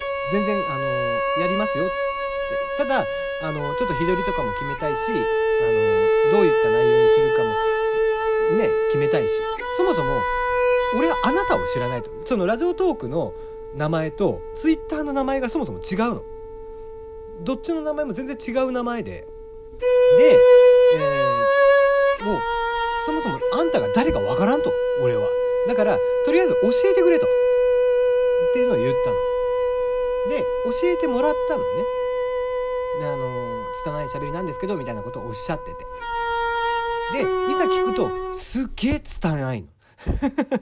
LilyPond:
\new Staff \with { instrumentName = "violin" } { \time 4/4 \tempo 4 = 50 cis''2. b'4 | a'1 | b'2 a'2~ | a'1~ |
a'8 b'4 cis''4 ais'4 b'8~ | b'1~ | b'1~ | b'2 ais'4 fis'4 | }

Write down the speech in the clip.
全然あのやりますよってただあのちょっと日取りとかも決めたいしあのどういった内容にするかもね決めたいしそもそも俺はあなたを知らないとそのラジオトークの名前とツイッターの名前がそもそも違うの。どっちの名前も全然違う名前でで、えーもうそもそもあんたが誰かわからんと俺は。だからとりあえず教えてくれと。っていうのを言ったの。で教えてもらったのね。あの拙い喋りなんですけどみたいなことをおっしゃってて。でいざ聞くとすっげえ拙いの。